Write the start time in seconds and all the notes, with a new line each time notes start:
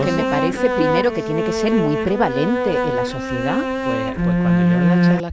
0.00 C4
0.55 B3
1.05 A3
2.08 B3
3.10 C4
4.16 F3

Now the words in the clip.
que me parece primero que tiene que ser muy prevalente en la sociedad. Pues, pues cuando yo en las charlas